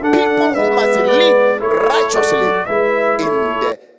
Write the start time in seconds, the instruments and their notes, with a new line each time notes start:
0.00 tuba D4, trombone D4, horn A4, trumpet F#5
0.52 tuba G#3, trombone B3, horn B4, trumpet E5
1.06 trumpet D5
1.59 tuba A3, trombone E4, horn A4, trumpet C#5
2.13 tuba G#3, trombone F#4, trumpet D5
2.38 tuba F#3
2.65 tuba G#3, trombone E4, horn B4, trumpet E5
3.21 tuba A3, horn A4, trumpet C#5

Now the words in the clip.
people who must live righteously in, the,